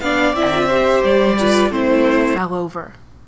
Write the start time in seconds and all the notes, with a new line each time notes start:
0.00 B3 D4 D5 F5
0.33 C4 E4 E5
0.53 F4
0.67 G4 C5
1.03 G3 D5
1.39 F4 B4
1.70 A3 C4 E4 C5